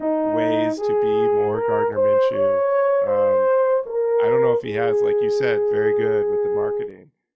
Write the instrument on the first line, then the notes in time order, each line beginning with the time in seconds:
horn
0.00 D#4
0.77 G#4
1.54 A#4
1.94 C5
2.31 C#5
3.06 C5
3.86 A#4
4.63 G#4